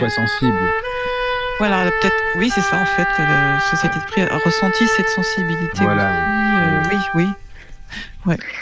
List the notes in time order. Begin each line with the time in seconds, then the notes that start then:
0.00 G#4
0.41 A4
0.82 B4
1.65 A4
2.49 G4
4.11 A4
5.76 G4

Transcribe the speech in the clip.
sois sensible. Voilà, peut-être, oui, c'est ça en fait. le- cet esprit a ressenti cette sensibilité. Voilà, aussi, euh, Oui. oui, oui.